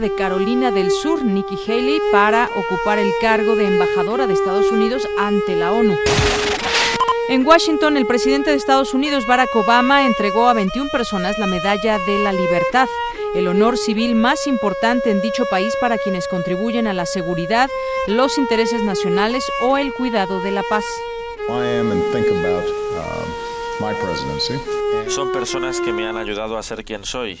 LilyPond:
\new Staff \with { instrumentName = "violin" } { \time 4/4 \tempo 4 = 73 g'2 gis'4 ais'4 | gis'4 g'4 gis'2 | ais'4 gis'2 cis''4~ | cis''4 dis''4. cis''8 c''8 ais'8 |
gis'4 cis''2.~ | cis''4. c''8 ais'4 gis'8 cis''8 | ais'2 gis'2 | ais'2 gis'8 fis'8 f'4 | }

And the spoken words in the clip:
de Carolina del Sur, Nikki Haley, para ocupar el cargo de embajadora de Estados Unidos ante la ONU. En Washington, el presidente de Estados Unidos, Barack Obama, entregó a 21 personas la Medalla de la Libertad, el honor civil más importante en dicho país para quienes contribuyen a la seguridad, los intereses nacionales o el cuidado de la paz. Son personas que me han ayudado a ser quien soy